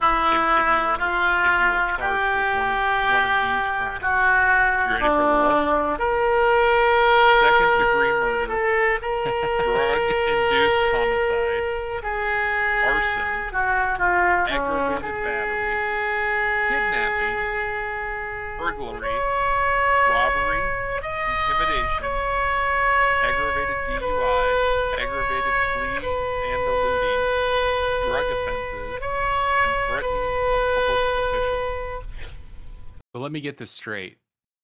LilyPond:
\new Staff \with { instrumentName = "oboe" } { \time 4/4 \tempo 4 = 60 e'4 f'4 g'2 | fis'4 d'4 ais'2~ | ais'8 a'8 ais'2. | gis'4. fis'8 f'8 cis'8 gis'4~ |
gis'2. cis''4~ | cis''4 dis''4 cis''2 | b'4 cis''4 b'2~ | b'4 cis''4 b'2 | }